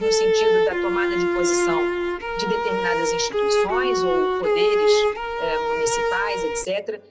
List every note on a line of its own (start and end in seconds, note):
0.00 0.71 A4
0.71 2.20 F4
2.20 3.31 A#4
3.32 3.69 G#4
3.69 4.43 F#4
4.43 5.15 G#4
5.15 6.63 A#4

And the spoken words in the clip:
no sentido da tomada de posição de determinadas instituições ou poderes eh, municipais, etc.,